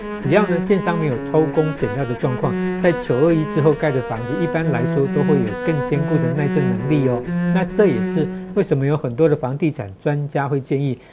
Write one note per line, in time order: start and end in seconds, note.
0.00 0.22 G#3
0.24 0.67 F#3
0.67 1.11 G#3
1.14 1.55 C#3
1.55 1.77 C#4
1.81 1.98 B3
1.98 2.20 A#3
2.22 2.42 G#3
2.42 2.84 F#3
2.84 3.06 B3
3.07 3.29 A#3
3.31 3.72 G#3
3.72 4.16 A#3
4.17 4.61 B3
4.62 5.03 E3
5.03 5.47 F#3
5.49 5.92 B3
5.92 6.35 E3
6.35 6.78 F#3
6.78 7.22 B2
7.26 7.67 F3
7.67 8.55 F#3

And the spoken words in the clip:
只要呢建商没有偷工减料的状况，在九二一之后盖的房子，一般来说都会有更坚固的耐震能力哦。那这也是为什么有很多的房地产专家会建议